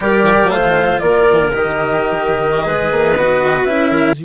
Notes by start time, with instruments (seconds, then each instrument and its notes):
0.00 bassoon G3, cello G4, clarinet A#4, flute D5
0.47 bassoon A3, cello F4, clarinet C5, flute F5
0.99 bassoon A#3, clarinet A#4, flute D5
1.52 bassoon D#3, cello G4, flute D#5
2.63 bassoon G#3, cello G#4, clarinet B4
2.91 bassoon A#3
3.16 bassoon B3, cello F#4
3.64 bassoon C#4, cello E4, flute E5
3.91 clarinet A#4